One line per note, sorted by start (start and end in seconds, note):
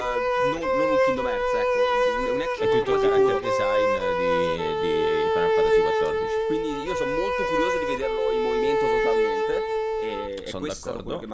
0.00 0.57 B4
0.61 1.16 C5
1.16 2.57 B4
2.57 2.86 A4
2.86 3.43 G4
3.43 3.99 C5
3.99 4.57 B4
4.57 6.85 A4
6.85 8.00 B4
8.00 10.29 A4